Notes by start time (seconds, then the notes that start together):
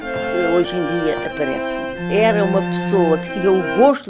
0.00 A3 C4 C5 F5
0.63 A#3 F4 D5 G5
1.28 C4 E4 C5
1.93 F3 F4 A5
3.23 C4 E4 G5
3.58 A#4